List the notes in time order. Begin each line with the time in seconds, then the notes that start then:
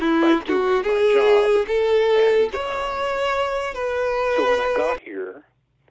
0.00 E4
0.47 F#4
0.83 G#4
1.67 A4
2.52 C#5
3.74 B4